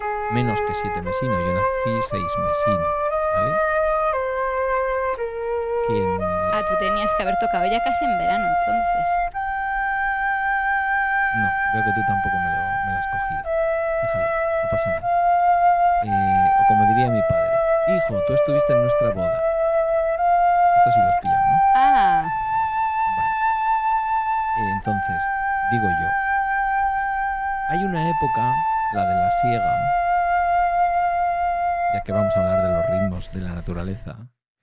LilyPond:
\new Staff \with { instrumentName = "flute" } { \time 4/4 \tempo 4 = 58 gis'4 c''4 d''4 dis''4 | c''4 ais'4 dis''4 f''4~ | f''4 g''2.~ | g''4 e''4. f''4 g''8~ |
g''8 e''4 d''4 e''4 f''8~ | f''8 g''4 a''2~ a''8 | g''2. a''4 | f''2. e''4 | }